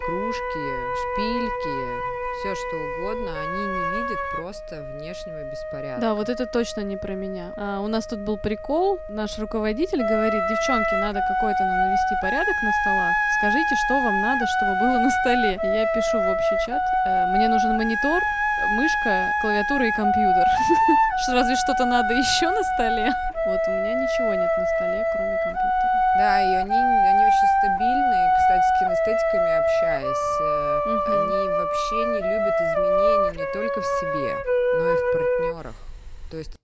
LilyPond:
\new Staff \with { instrumentName = "flute" } { \time 4/4 \tempo 4 = 54 b'2. cis''4 | dis''1~ | dis''4 e''4 fis''4 gis''4~ | gis''4 fis''4 e''4 fis''4 |
gis''2 fis''8 a''8 fis''4~ | fis''4 e''2 fis''4 | g''4 fis''4 e''4 d''4~ | d''4 e''8 d''8 cis''4 b'4 | }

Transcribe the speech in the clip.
кружки, шпильки, все что угодно. Они не видят просто внешнего беспорядка. Да, вот это точно не про меня. А, у нас тут был прикол. Наш руководитель говорит, девчонки, надо какой-то нам навести порядок на столах. Скажите, что вам надо, чтобы было на столе. И я пишу в общий чат. э, Мне нужен монитор, мышка, клавиатура и компьютер. Разве что-то надо еще на столе? Вот у меня ничего нет на столе, кроме компьютера. Да, и они, они очень стабильные. Кстати, с кинестетиками общаясь, Мгм. они вообще не любят изменений не только в себе, но и в партнерах. То есть